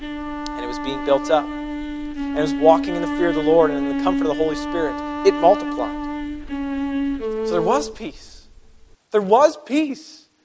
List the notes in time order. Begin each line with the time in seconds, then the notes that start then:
0.00 D4
2.16 C#4
2.85 D4
3.59 C#4
4.29 D4
6.49 C#4
7.19 A3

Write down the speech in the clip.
And it was being built up. And it was walking in the fear of the Lord and in the comfort of the Holy Spirit. It multiplied. So there was peace. There was peace.